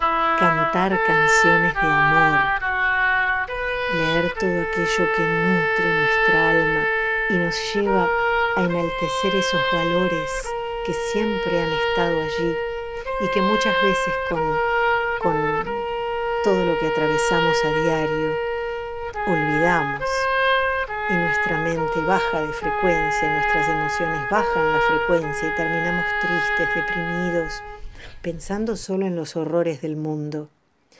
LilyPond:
\new Staff \with { instrumentName = "oboe" } { \time 4/4 \tempo 4 = 69 e'4 a'4 g'4 fis'4 | b'4 a'2.~ | a'4 ais'4 c''2 | ais'2. c''4~ |
c''8 ais'4 a'8 ais'2~ | ais'2 gis'4 c''4 | gis'4 ais'4 gis'2 | ais'4 gis'2. | }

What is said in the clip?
cantar canciones de amor, leer todo aquello que nutre nuestra alma y nos lleva a enaltecer esos valores que siempre han estado allí y que muchas veces con, con todo lo que atravesamos a diario olvidamos. Y nuestra mente baja de frecuencia y nuestras emociones bajan la frecuencia y terminamos tristes, deprimidos, pensando solo en los horrores del mundo.